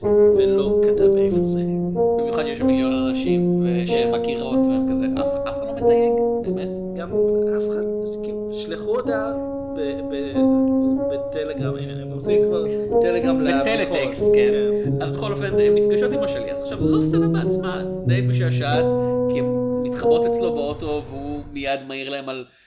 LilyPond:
\new Staff \with { instrumentName = "tuba" } { \time 4/4 \tempo 4 = 93 gis8 g8 gis8 g8 f4 ais4 | c'4 f4 ais4 c'4 | cis'4 ais4 fis4 gis4~ | gis2 cis'2 |
c'4 cis'4 cis4 gis4 | ais8 c'8 cis'4 gis4 cis4 | gis4 cis'4 dis8 e8 fis4 | b,4 b2 ais4 | }